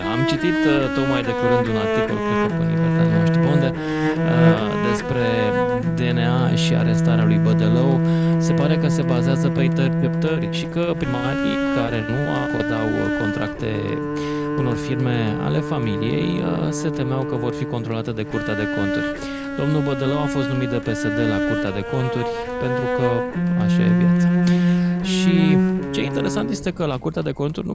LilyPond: \new Staff \with { instrumentName = "cello" } { \time 4/4 \tempo 4 = 72 e'8 dis'8 cis'8 b8 a8 gis8 e4~ | e8 dis8 e8 gis8 b4 e4~ | e1~ | e4~ e16 cis'4 d'4.~ d'16~ |
d'16 d2.~ d8.~ | d2 d'4 cis'4~ | cis'4 d'4 ais4 b4 | f2 fis4 cis4 | }